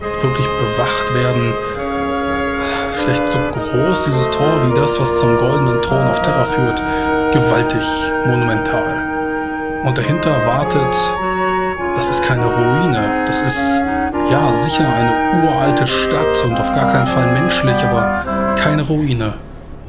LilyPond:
<<
  \new Staff \with { instrumentName = "flute" } { \time 4/4 \tempo 4 = 102 dis''2. f''4~ | f''2 dis''2 | d''2 dis''4 fis''4~ | fis''4 g''2.~ |
g''4 dis''4 gis''4 ais''4 | gis''4 fis''2 f''8 fis''8 | gis''4 g''2 dis''4 | f''4 d''2 c''4 | }
  \new Staff \with { instrumentName = "oboe" } { \time 4/4 c''2. cis''4~ | cis''4 b'4 ais'4 c''4 | ais'1~ | ais'1~ |
ais'4 c''4 cis''2~ | cis''8 b'8 ais'4 gis'2 | ais'2. c''4~ | c''8 ais'8 gis'4 g'8 f'8 e'4 | }
  \new Staff \with { instrumentName = "clarinet" } { \time 4/4 gis'1~ | gis'2~ gis'8 fis'4 f'8~ | f'2 ais4 dis'4~ | dis'1~ |
dis'2 gis'4 fis'4 | f'4 fis'4 dis'4 cis'8 dis'8 | f'4 dis'4. f'8 g'4 | c'2 b4 g4 | }
  \new Staff \with { instrumentName = "bassoon" } { \time 4/4 gis2. cis'4~ | cis'4 d'4 dis'4 a4 | ais2 fis8 f8 dis4~ | dis1~ |
dis4 gis4 f4 fis4 | cis4 dis'4 c'4 cis'4 | d'4 dis'4. d'8 c'8 ais8 | gis8 g8 f4 g4 c4 | }
>>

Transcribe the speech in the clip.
wirklich bewacht werden vielleicht so groß, dieses Tor, wie das, was zum goldenen Thron auf Terra führt, gewaltig, monumental. Und dahinter wartet, das ist keine Ruine, das ist ja sicher eine uralte Stadt und auf gar keinen Fall menschlich, aber keine Ruine.